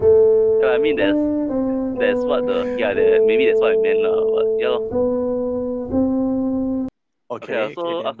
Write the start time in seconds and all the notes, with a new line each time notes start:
0.00 A3
0.99 D4
1.48 C4
1.94 B3
2.93 A3
4.91 B3
5.91 C4